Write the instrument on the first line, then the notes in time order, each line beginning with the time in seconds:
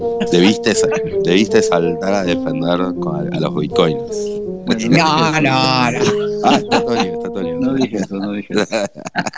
tuba
0.00 A#3
0.73 A3
1.11 G3
1.48 A3
1.83 A#3
2.23 C4
2.95 F3
3.71 A#3
4.08 G#3
4.45 F#3
4.81 F3
5.16 D#3
5.93 G#3
6.68 A#3
7.40 B3